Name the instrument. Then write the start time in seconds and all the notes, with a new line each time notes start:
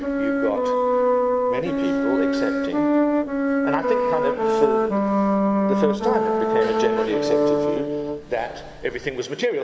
bassoon
0.00 C#4
0.53 B3
1.64 C#4
2.71 D4
3.25 C#4
3.80 B3
4.36 A3
4.88 G3
5.99 A3
7.08 D3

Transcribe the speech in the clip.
you got many people accepting, and I think kind of for the first time it became a generally accepted view that everything was material.